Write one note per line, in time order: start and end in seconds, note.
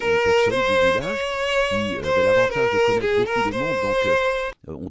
0.00 0.50 A#4
0.50 1.00 C5
1.01 2.02 C#5
2.03 2.50 C5
2.50 3.00 A#4
3.00 3.26 G#4
3.26 3.51 A#4
3.51 4.52 C5